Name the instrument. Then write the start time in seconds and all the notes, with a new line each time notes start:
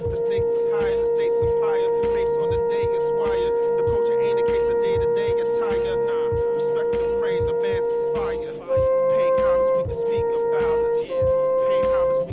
horn
0.00 A#4
8.66 C5
9.87 A#4
11.08 C5